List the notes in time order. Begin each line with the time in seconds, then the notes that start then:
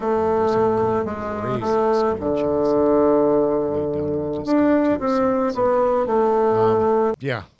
0.00 A3
1.05 G#3
1.60 A3
2.19 D3
4.45 D4
4.99 C4
5.54 B3
6.06 A3